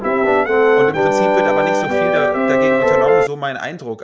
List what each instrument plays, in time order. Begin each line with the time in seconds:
0.00 tuba C4, trombone E4, horn G4, trumpet E5
0.24 tuba B3, trombone D4
0.45 tuba A3, trombone C4, horn A4, trumpet F#5
0.93 tuba G3, trombone D4, horn B4, trumpet G5
1.88 tuba B3, trombone G4, horn D5
2.33 tuba C4, horn C5, trumpet E5
2.81 tuba B3, trombone A4
3.04 tuba A3, trumpet F5